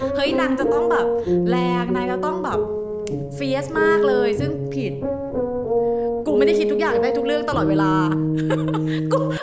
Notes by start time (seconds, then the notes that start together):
0.00 C#4
0.31 C4
0.64 A#3
1.25 F3
1.87 F#3
2.51 G#3
3.10 C#3
3.74 G#3
4.38 C#3
5.01 C#4
5.34 B3
5.64 A#3
6.27 G#3
6.89 A#3
7.52 D#3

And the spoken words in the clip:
เฮ้ยนางจะต้องแบบแรงนางจะต้องแบบเฟียสมากเลย ซึ่งผิดกูไม่ได้คิดทุกอย่างได้ทุกเรื่องตลอดเวลากู